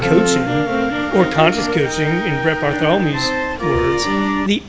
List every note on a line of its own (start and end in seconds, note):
0.00 0.47 F3
0.00 0.45 C4
0.00 0.42 A4
0.00 1.80 F5
0.42 0.66 A#3
0.42 0.67 D4
0.42 3.11 A#4
0.66 0.88 A3
0.66 0.90 C4
0.88 1.11 A#3
0.88 1.12 D4
1.12 1.34 C4
1.12 1.34 D#4
1.34 1.57 D4
1.34 1.55 F4
1.55 1.80 A#3
1.55 1.77 D4
1.78 3.57 D#4
1.78 2.69 D#4
1.78 3.12 G5
2.69 3.13 D4
3.12 3.57 C4
3.12 3.57 C5
3.12 3.57 A5
3.57 4.02 A#3
3.57 4.03 F4
3.57 4.47 D5
3.57 4.47 A#5
4.03 4.47 G3
4.03 4.47 D4